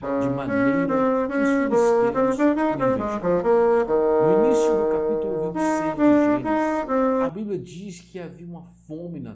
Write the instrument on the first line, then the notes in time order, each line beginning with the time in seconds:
bassoon
0.02 C#3
0.46 C#4
0.88 C4
1.28 C#4
1.69 A#3
2.13 C4
2.37 D4
2.55 D#4
2.79 C4
2.98 G#3
3.22 F3
3.42 A#3
3.86 D#3
5.53 D#4
5.96 D4
6.44 D#4
6.87 C4